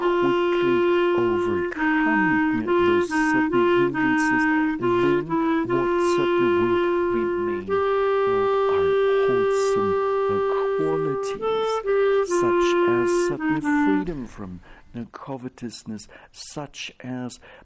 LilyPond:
\new Staff \with { instrumentName = "clarinet" } { \time 4/4 \tempo 4 = 137 f'1 | dis'2 f'4 dis'4 | f'4 dis'2 f'4 | e'4 f'2.~ |
f'4. g'2~ g'8~ | g'1~ | g'2 a'4 g'4 | f'2~ f'8 dis'8 d'4 | }